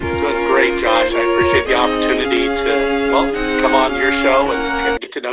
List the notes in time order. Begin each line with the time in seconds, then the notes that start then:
0.00 A#3 C#4 F4 A#4
0.82 D#4 C5
1.07 F4 A#4 C#5
1.64 C4 D#4 G#4 D#5
2.23 C#4 F5
3.32 C4 D#4 F#5
3.86 C#4 F5
4.44 A#3 A#4 F#5